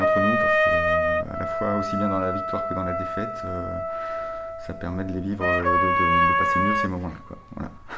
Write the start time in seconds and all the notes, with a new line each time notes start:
0.00 D#5
1.25 E5
5.40 D#5
5.63 C#5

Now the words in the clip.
entre nous parce que à la fois aussi bien dans la victoire que dans la défaite, ça permet de les vivre, de, passer mieux ces moments-là.